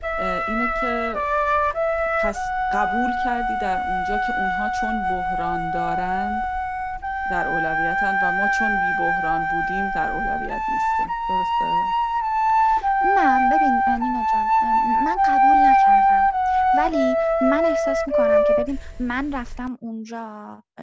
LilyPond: \new Staff \with { instrumentName = "flute" } { \time 4/4 \tempo 4 = 103 e''2 d''4 e''4 | fis''1~ | fis''1 | g''1~ |
g''2 a''4 ais''4~ | ais''4 a''4 g''2 | a''2 g''2 | fis''4 e''2 d''4 | }